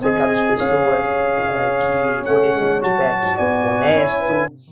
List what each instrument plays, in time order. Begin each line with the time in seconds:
0.00 tuba C4, trombone G#4, horn D#5, trumpet G#5
0.58 tuba C#4, horn C#5, trumpet F5
2.25 tuba A3, trombone C#4, trumpet F#5
2.54 tuba G#3
2.80 tuba F#3, trombone F#4, trumpet A5
3.35 tuba B3, horn D5, trumpet G#5
3.92 tuba C#4, trombone E4, horn C#5
4.20 horn B4